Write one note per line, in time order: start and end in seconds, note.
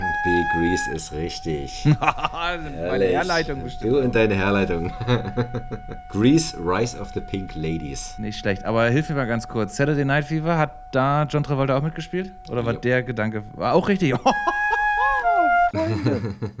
0.00 0.94 G#5
0.94 14.26 F#5
14.26 15.21 G#5
15.22 15.70 F5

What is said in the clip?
B. Grease ist richtig. meine. Herleitung bestimmt. Du auch. und deine Herleitung. Grease, Rise of the Pink Ladies. Nicht schlecht, aber hilf mir mal ganz kurz. Saturday Night Fever, hat da John Travolta auch mitgespielt? Oder war Ja. der Gedanke, war auch richtig? Freunde.